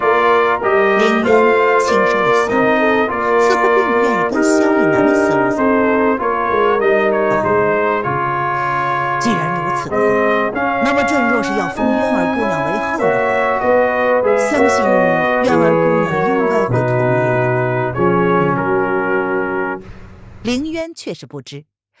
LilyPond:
<<
  \new Staff \with { instrumentName = "trumpet" } { \time 4/4 \tempo 4 = 97 d''4 dis''4 f''4 d''4 | dis''4 d''2 ais'4~ | ais'4 c''4 cis''4 dis''8 cis''8 | c''4 cis''2. |
dis''4 f''4. fis''8 gis''4~ | gis''4 e''4 dis''4 e''4 | dis''4 cis''2 b'4~ | b'4 cis''4 ais'2 | }
  \new Staff \with { instrumentName = "horn" } { \time 4/4 ais'2 c''4. ais'8~ | ais'8 a'8 ais'2 g'4~ | g'4 a'4 ais'2 | gis'1~ |
gis'1~ | gis'4 cis''4 b'4. cis''8~ | cis''8 b'4. ais'4 fis'4~ | fis'4 gis'4 fis'2 | }
  \new Staff \with { instrumentName = "trombone" } { \time 4/4 f'4 g'4 f'2 | dis'4 f'2 dis'4~ | dis'2 f'4 dis'4~ | dis'4 f'2. |
c'4 cis'2 dis'4 | e'4 fis'2 gis'8 fis'8~ | fis'4 gis'4 fis'8 e'8 dis'4~ | dis'4 cis'2. | }
  \new Staff \with { instrumentName = "tuba" } { \time 4/4 ais4 g4 a4 ais4 | c'4 ais2 dis'4 | d'4 c'4 ais8 gis8 g4 | gis4 cis2. |
gis4 cis'2 c'4 | cis'4 ais4 b4 gis8 ais8 | b4 e4 fis4 b,4~ | b,4 f4 fis2 | }
>>